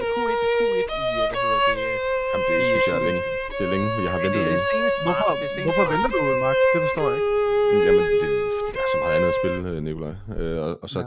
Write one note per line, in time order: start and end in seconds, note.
0.00 0.87 A#4
0.89 1.32 D#5
1.33 1.75 C#5
1.75 3.49 C5
3.50 5.68 C#5
5.68 5.87 C5
5.87 6.09 A#4
6.09 6.96 C5
6.98 8.72 G#4
8.74 9.61 C5